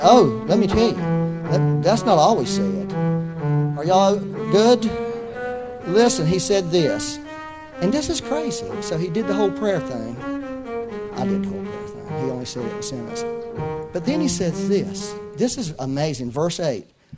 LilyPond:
\new Staff \with { instrumentName = "double bass" } { \time 4/4 \tempo 4 = 124 a4 g8 fis8 e4 d4 | fis4 g4 e4 d4 | g4 a4 ais4 b4 | c'2 d'4 dis'4 |
c'4 ais4 gis4 cis'4 | c'4 cis'8 c'8 ais8 gis8 g4 | gis4 dis4 gis4 ais4 | dis4 f4 g4 gis4 | }